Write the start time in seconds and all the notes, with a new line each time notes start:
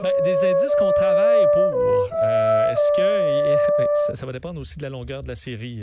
0.00 C#5
0.68 D5
1.72 B4
2.10 E5
2.75 D5